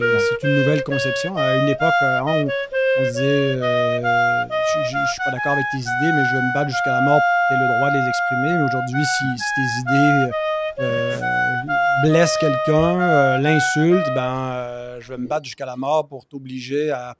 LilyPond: \new Staff \with { instrumentName = "clarinet" } { \time 4/4 \tempo 4 = 134 ais'4 c''4 cis''4 dis''4 | f''4 dis''8 cis''8 c''4 cis''4 | dis''4 f''4 dis''4 f''8 fis''8 | gis''4 fis''2 f''4~ |
f''1 | fis''4 gis''4 f''4 dis''4 | cis''4 fis''4 f''4 dis''4~ | dis''4 f''4 fis''4 dis''4 | }